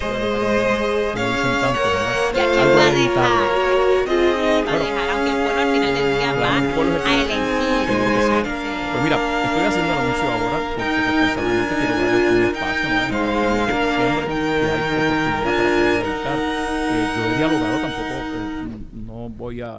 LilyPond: <<
  \new Staff \with { instrumentName = "violin" } { \time 4/4 \tempo 4 = 103 dis''2 f''4 fis''4 | f''4 cis''2 dis''4 | f''1 | fis''8 gis''2 f''4.~ |
f''2~ f''8 g''4 gis''8~ | gis''4. g''4 f''4.~ | f''8 g''2 gis''4 fis''8~ | fis''1 | }
  \new Staff \with { instrumentName = "violin" } { \time 4/4 c''2 cis''2 | c''4 ais'2 gis'4~ | gis'1~ | gis'4. c''4 ais'4.~ |
ais'1~ | ais'2~ ais'8 c''4 ais'8~ | ais'1~ | ais'1 | }
  \new Staff \with { instrumentName = "viola" } { \time 4/4 gis'2. ais'4 | f'2 fis'4 f'8 dis'8 | cis'1~ | cis'8 dis'2 d'4.~ |
d'2~ d'8 dis'4 f'8 | dis'8 f'4 dis'2 d'8~ | d'8 dis'2 f'4 dis'8~ | dis'1 | }
  \new Staff \with { instrumentName = "cello" } { \time 4/4 gis2 cis'4 ais4 | a4 ais2 c'4 | cis'2 cis4. cis'8~ | cis'8 c'4 gis4 ais4.~ |
ais2~ ais8 dis'4 d'8~ | d'4. dis'4 gis4 ais8~ | ais8 dis2 d'4 dis'8~ | dis'1 | }
>>